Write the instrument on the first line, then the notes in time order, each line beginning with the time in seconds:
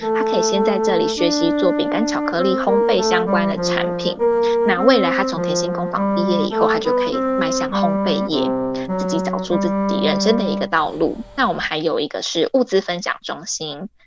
bassoon
0.00 A3
1.16 D4
2.37 C4
2.66 A#3
2.96 A3
3.25 G3
3.55 F3
4.18 A#3
4.76 C4
5.34 F3
5.95 G3
6.49 A3
6.83 B3
7.10 C4
7.70 G3
8.30 C3
8.87 F#3
9.50 G3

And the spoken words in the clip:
他可以先在这里学习做饼干、巧克力烘焙相关的产品。那未来他从甜心工坊毕业以后，他就可以迈向烘焙业，自己找出自己人生的一个道路。那我们还有一个是物资分享中心。